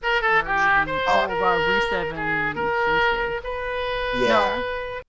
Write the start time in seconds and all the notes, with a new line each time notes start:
0.03 A#4
0.21 A4
0.45 G4
0.86 C5
1.28 A#4
2.16 G#4
2.55 A#4
3.43 B4